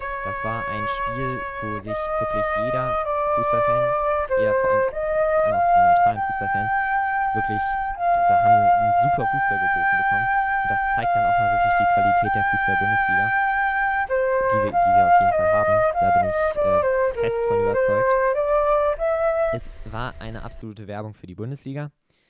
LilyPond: \new Staff \with { instrumentName = "flute" } { \time 4/4 \tempo 4 = 98 cis''2. dis''4~ | dis''4 d''2 c''4 | dis''4 f''4 g''2~ | g''4 f''2 g''4~ |
g''2 f''2 | g''2. c''4 | f''4 dis''4 f''8 dis''8 d''8 c''8 | ais'4 c''4 d''4 e''4 | }